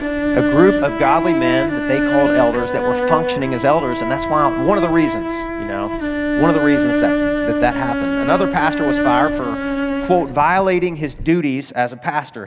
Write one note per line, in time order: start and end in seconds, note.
0.00 0.85 D4
0.85 1.68 E4
1.68 2.54 D4
2.56 3.41 B3
3.42 5.99 E4
5.99 7.70 D4
7.70 8.56 C#4
8.56 9.42 D4
9.42 10.27 C#4